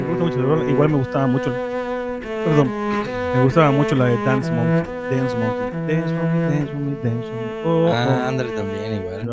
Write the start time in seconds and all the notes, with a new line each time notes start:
0.00 B2
0.89 B3
2.23 A3
2.65 G#3
3.05 B3
3.51 A3
3.98 G#3
4.41 E3
4.85 B3
5.72 E3
6.63 A3